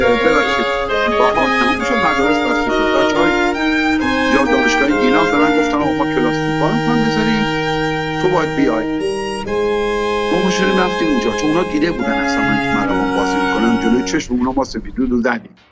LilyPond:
<<
  \new Staff \with { instrumentName = "violin" } { \time 4/4 \tempo 4 = 135 f''2 dis''4 gis''4 | f''2 dis''4 f''4 | g''4 gis''4 g''4 f''4~ | f''4 g''2.~ |
g''1~ | g''16 ais''4 gis''2~ gis''8.~ | gis''2. f''4~ | f''4 fis''2. | }
  \new Staff \with { instrumentName = "oboe" } { \time 4/4 cis''2 c''8 cis''8 dis''4 | cis''4 ais'2.~ | ais'4 c''4 g'4 c''4 | ais'1~ |
ais'1~ | ais'4~ ais'16 c''2~ c''8.~ | c''2. gis'4~ | gis'4 ais'2. | }
  \new Staff \with { instrumentName = "clarinet" } { \time 4/4 ais'4 gis'2.~ | gis'2 fis'4 f'4 | dis'1 | d'4 dis'2.~ |
dis'1~ | dis'1~ | dis'2. cis'4~ | cis'1 | }
  \new Staff \with { instrumentName = "tuba" } { \time 4/4 ais8 c'8 cis'4 gis4 c'4 | cis'4 d'4 dis'4 d'4 | dis'4 c'4 ais4 gis4 | ais4 dis2.~ |
dis2.~ dis16 dis'8.~ | dis'16 g4 gis2~ gis8.~ | gis2. cis'4 | cis4 fis2. | }
>>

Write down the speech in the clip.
ببخشید بهار تموم شد مدارس بسته شد. بچه های جا دانشگاه گیلان به من گفتن آقا ما کلاس فوتبال می‌خوایم بذاریم. تو باید بیای. ما شدیم رفتیم اونجا. چون اونا دیده بودن اصلا من تو ملوان بازی می‌کنم. جلوی چشم اونا ما سپیدو دو زدیم.